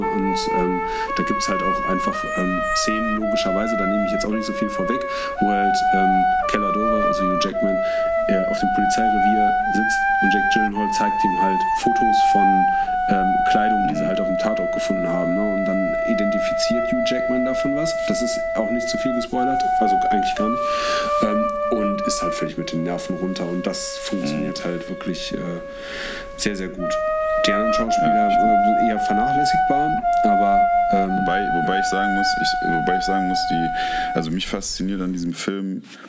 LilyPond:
\new Staff \with { instrumentName = "flute" } { \time 4/4 \tempo 4 = 56 a'4 cis''4 dis''4 e''4 | cis''4 fis''4 d''4 e''4 | fis''4 g''4 a''4 g''4 | fis''4 e''2.~ |
e''2 fis''4 d''4~ | d''4 cis''2.~ | cis''4 dis''4 f''4 fis''4 | f''4 fis''2. | }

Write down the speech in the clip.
Und ähm, da gibt es halt auch einfach ähm, Szenen, logischerweise, da nehme ich jetzt auch nicht so viel vorweg, wo halt ähm, Keller Dover, also Hugh Jackman, äh, auf dem Polizeirevier sitzt und Jack Gyllenhaal zeigt ihm halt Fotos von ähm, Kleidung, die sie halt auf dem Tatort gefunden haben. Ne? Und dann identifiziert Hugh Jackman davon was. Das ist auch nicht zu viel gespoilert, also eigentlich gar nicht. Ähm, und ist halt völlig mit den Nerven runter. Und das funktioniert halt wirklich äh, sehr, sehr gut. Die anderen Schauspieler äh, sind eher vernachlässigbar, aber ähm, Wobei, wobei ich sagen muss, ich, wobei ich sagen muss, die, also mich fasziniert an diesem Film